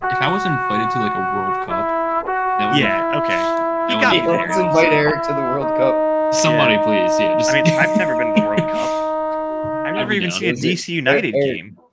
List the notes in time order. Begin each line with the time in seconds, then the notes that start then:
0.02 F#4
1.69 E4
2.26 F#4
2.81 E4
4.48 D#4
5.09 E4
5.60 D#4